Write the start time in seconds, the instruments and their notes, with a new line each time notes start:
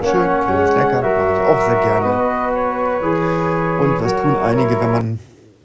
0.00 tuba A#3, trombone C#4, flute C#5 F#5
0.52 tuba G#3
1.01 tuba F#3, trombone F#4, flute A#4 E5
2.00 tuba B3, flute B4 D#5
2.54 flute C#5
3.01 tuba E3, trombone G#4
4.03 tuba F#3, trombone F#4, flute A#4
4.55 trombone E4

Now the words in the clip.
ist schön, grillen ist lecker, mache ich auch sehr gerne. Und was tun einige, wenn man